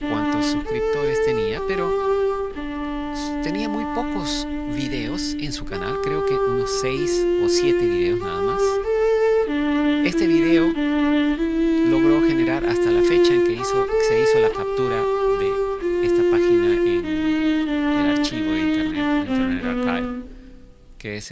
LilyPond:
\new Staff \with { instrumentName = "viola" } { \time 4/4 \tempo 4 = 95 d'4 a'4. g'4. | d'1~ | d'4 g'2 f'4~ | f'4 g'4 a'4 d'4 |
e'4 d'4 e'2 | f'4. g'8 a'4 g'4~ | g'4 f'2 dis'4 | d'4 dis'4 d'8 c'8 b4 | }